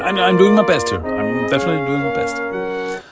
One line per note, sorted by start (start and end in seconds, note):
0.00 1.02 A#3
0.00 1.01 F4
0.00 0.99 A#4
0.00 1.00 D5
1.01 1.52 C4
1.01 1.51 D#4
1.01 2.00 G#4
1.01 1.54 D#5
1.51 2.99 C#4
1.51 2.00 C#4
1.51 2.52 F5
2.00 2.50 A#3
2.00 3.01 A#4
2.51 3.01 F#3
2.51 3.01 F#5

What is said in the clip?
I'm I'm doing my best here. I'm definitely doing my best.